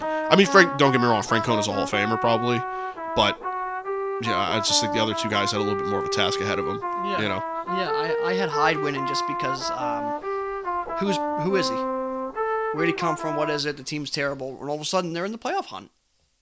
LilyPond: \new Staff \with { instrumentName = "trombone" } { \time 4/4 \tempo 4 = 141 dis'4 cis'4 fis'4 e'8 dis'8 | cis'8 fis'2~ fis'8 e'4 | fis'4 g'4 f'8 e'8 d'4 | e'8 f'8 g'2. |
f'4 e'4 f'8 a'8 ais'4 | a'8 g'8 f'4. e'8 d'4 | g'4 f'8 e'8 d'4 c'4~ | c'4 a'4 g'8 f'8 e'4 | }